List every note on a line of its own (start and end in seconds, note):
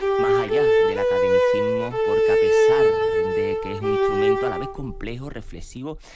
0.00 0.48 G4
0.48 0.94 A4
0.94 1.90 B4
1.90 3.80 A4
3.80 4.75 G4